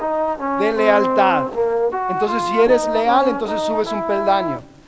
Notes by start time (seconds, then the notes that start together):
0.00 D#4
0.38 C#4
0.74 C4
1.53 A#3
1.91 F#4
2.28 F4
2.68 D#4
3.05 C#4
3.47 D#4
3.85 E4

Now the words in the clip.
de lealtad. Entonces, si eres leal, entonces subes un peldaño.